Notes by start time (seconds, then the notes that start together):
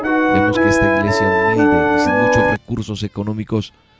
0.00 D#4 F#4 B4 F#5
0.54 E4 G#5
1.05 C#4 A4 A5
1.55 D4 F#5
2.04 B3 B4 G#5